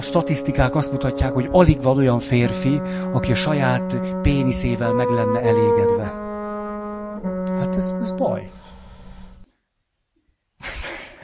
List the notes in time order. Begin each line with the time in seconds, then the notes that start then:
0.00 C#3
2.42 F#3
4.81 B3
5.41 A#3
5.99 G#3
7.22 F#3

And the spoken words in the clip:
statisztikák azt mutatják, hogy alig van olyan férfi, aki a saját péniszével meg lenne elégedve. Hát ez, ez baj.